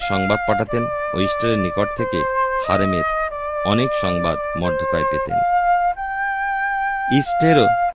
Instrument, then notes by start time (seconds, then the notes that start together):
flute
0.00 F5
0.67 D5
1.98 C5
2.63 D#5
3.30 D5
4.62 C5
5.28 F5
5.95 G5
7.25 F5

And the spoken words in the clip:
সংবাদ পাঠাতেন ও ইস্টারের নিকট থেকে হারেমের অনেক সংবাদ মর্ধকায় পেতেন। ইষ্টের